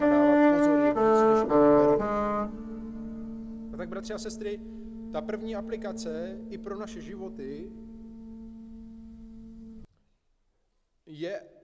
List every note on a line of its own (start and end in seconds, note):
0.00 0.94 D4
0.94 1.44 A3
1.48 1.98 D3
1.98 2.45 G#3
2.45 9.83 A3